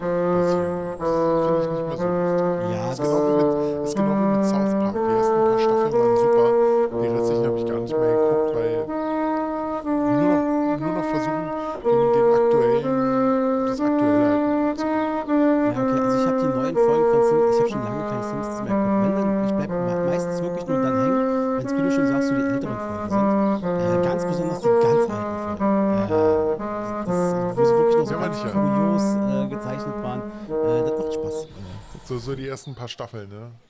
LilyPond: \new Staff \with { instrumentName = "bassoon" } { \time 4/4 \tempo 4 = 61 f4 e4 f4 d4 | g4 a4 ais4 ais,4 | dis4 dis'4 d'4 dis'4 | ais4 c'4 d'4 dis'8 d'8 |
c'4 ais4 gis4 g4 | f4 c'4 cis'4 gis8 g8 | f4 ais8 gis8 g8 dis8 gis8 f8 | ais8 gis8 g4 gis4 dis4 | }